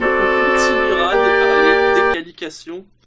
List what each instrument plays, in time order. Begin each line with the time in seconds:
0.00 bassoon C4, clarinet F#4, oboe A4, flute D5
1.08 bassoon A#3, clarinet G4, oboe D5, flute G5